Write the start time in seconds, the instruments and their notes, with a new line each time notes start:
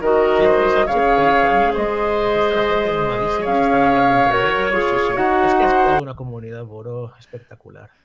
0.00 bassoon D#3, clarinet F#4, oboe A#4, flute D#5
0.43 oboe C5
0.86 bassoon C#3, clarinet G#4, oboe C#5, flute F5
1.72 bassoon G#3, oboe C5, flute D#5
3.40 bassoon C#4, oboe C#5, flute F5
4.27 bassoon F#4, clarinet A#4, flute C#5
4.71 bassoon F4, clarinet G#4
5.14 bassoon D#4, clarinet F#4, flute F#5
5.60 oboe C5